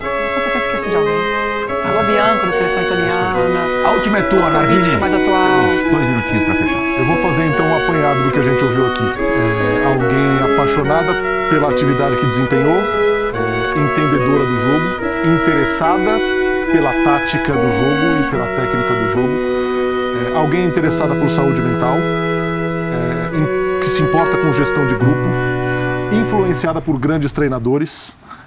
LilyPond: <<
  \new Staff \with { instrumentName = "oboe" } { \time 4/4 \tempo 4 = 72 e''4 dis''4 e''4 fis''4 | dis''4 e''4 fis''4 gis''4~ | gis''4 fis''8 e''8 dis''4 cis''4 | e''4 fis''8 e''8 dis''4 e''4 |
fis''8 e''8 dis''4 e''4 fis''4 | gis''4 fis''4 e''4 dis''4~ | dis''4 e''2. | cis''2 b'2 | }
  \new Staff \with { instrumentName = "trumpet" } { \time 4/4 cis''4~ cis''16 c''8. cis''2 | b'4. ais'8 b'2 | cis''2 b'8 fis'8 gis'4 | fis'8 gis'8 ais'4 b'2 |
cis''4~ cis''16 b'8. ais'4 b'4~ | b'4 cis''4 ais'4 b'4~ | b'1~ | b'4 ais'4 fis'2 | }
  \new Staff \with { instrumentName = "viola" } { \time 4/4 gis'2. fis'4~ | fis'4 e'4 fis'4 e'4~ | e'4 fis'2 e'8 dis'8 | cis'4 fis'2 gis'4 |
fis'2 e'4 fis'4 | e'4 cis'4 fis'2~ | fis'4 gis'2. | fis'2 d'2 | }
  \new Staff \with { instrumentName = "tuba" } { \time 4/4 cis'4 gis4 cis'8 b8 ais4 | b4 cis'4 dis'4 e'8 dis'8 | cis'8 b8 ais4 b4 cis'8 b8 | ais8 gis8 fis4 b4 ais8 gis8 |
ais4 b4 cis'4 dis'4 | e'4 ais4 fis4 b4~ | b4 e2. | fis2 b,2 | }
>>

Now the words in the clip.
eu, com certeza esqueci de alguém. Ah, Lobianco, da seleção italiana. A última é tua, Moscovici, Nardini. que é mais atual. Temos dois minutinhos para fechar. Eu vou fazer então um apanhado do que a gente ouviu aqui. É, alguém apaixonada pela atividade que desempenhou, é, entendedora do jogo, interessada pela tática do jogo e pela técnica do jogo, é, alguém interessada por saúde mental, é, em- que se importa com gestão de grupo, influenciada por grandes treinadores.